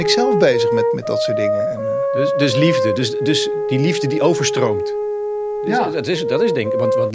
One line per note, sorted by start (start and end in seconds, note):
0.00 0.49 G#4
0.50 1.00 A#4
1.02 1.76 D#5
1.76 2.49 C#5
2.49 2.98 C5
2.98 6.11 G#4
6.11 6.61 A#4
6.62 7.10 C5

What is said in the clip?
ik zelf bezig met, met dat soort dingen. En, uh... dus, dus liefde. Dus, dus die liefde die overstroomt. Dus ja. dat, is, dat is denk ik... Want, want